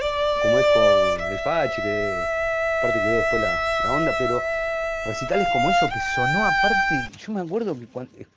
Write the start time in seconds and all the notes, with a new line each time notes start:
0.00 D5
1.19 E5
5.32 F5
5.90 G5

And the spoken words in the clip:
como es con el Fachi, que aparte quedó después la, la onda, pero recitales como eso que sonó aparte, yo me acuerdo que cuando,